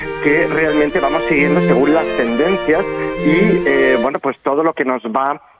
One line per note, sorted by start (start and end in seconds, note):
0.00 0.91 D#3
0.00 0.90 D#4
0.00 0.67 G4
0.00 0.65 A#4
0.65 0.89 A4
0.65 0.88 C5
0.89 1.37 A#3
0.89 2.71 F4
0.89 1.34 D5
0.95 1.36 A#4
1.36 1.80 F3
1.36 1.80 A4
1.36 1.82 C5
1.80 2.26 A3
1.80 2.26 C5
1.80 2.04 F5
2.04 2.26 D#5
2.26 2.74 A#3
2.26 3.17 A#4
2.26 2.72 D5
2.71 3.17 D#3
2.71 3.17 G4
2.71 3.64 C5
3.17 3.61 F3
3.17 4.07 F4
3.17 3.60 A4
3.60 4.07 A#3
3.60 4.06 A#4
3.60 4.07 D5